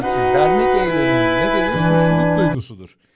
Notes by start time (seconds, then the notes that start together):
0.00 D#4 F#4 B4 F#5
0.85 E4 G#5
1.73 E3 D4